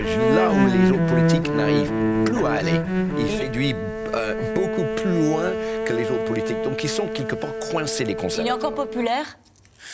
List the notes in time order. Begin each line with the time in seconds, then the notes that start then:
0.03 A3
0.50 G3
0.69 F#3
0.95 E3
1.42 D3
1.87 A2
2.40 D3
2.61 E3
2.85 F#3
3.09 D3
3.35 A3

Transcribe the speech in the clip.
là où les autres politiques n'arrivent plus à aller il séduit euh, beaucoup plus loin que les autres politiques. Donc ils sont quelque part coincés, les conservateurs. Il est encore populaire?